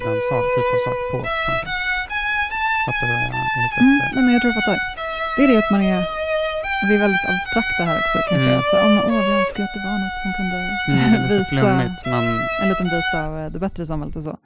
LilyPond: \new Staff \with { instrumentName = "violin" } { \time 4/4 \tempo 4 = 145 b'2. e''4 | fis''4 gis''4 a''4 gis''4 | a''4 gis''4 fis''2 | e''2 dis''2 |
g''2 fis''4 e''4 | d''2 cis''4 fis''4~ | fis''1~ | fis''4 e''2 fis''4 | }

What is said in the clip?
den typ av sak på, på något sätt. Fattar du vad jag är ute Mm, efter? nej, men jag tror jag fattar. Det är det att man är, vi är väldigt abstrakta här också kanske. Mm. Att så, oh, men, åh, vi önskar att det var något som kunde Mm, visa flummigt, men en liten bit av eh, det bättre samhället och så.